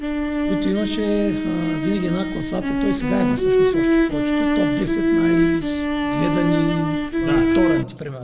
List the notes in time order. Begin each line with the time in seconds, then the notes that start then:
0.00 D4
0.74 D#4
2.61 C#4
3.00 B3
3.37 F#4
3.73 E4
4.10 D4
4.86 E4
5.61 D4
7.12 E4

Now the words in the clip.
които имаше а, винаги една класация, той сега има всъщност още повечето, топ 10 най-гледани Да, да. торенти, примерно.